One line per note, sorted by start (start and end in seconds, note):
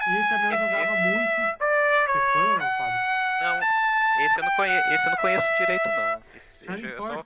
0.00 0.51 G#5
0.51 1.55 E5
1.60 2.06 D5
2.06 2.58 C#5
2.59 3.60 F#5
3.60 4.38 A5
4.41 4.66 G5
4.66 5.17 F#5
5.17 6.21 E5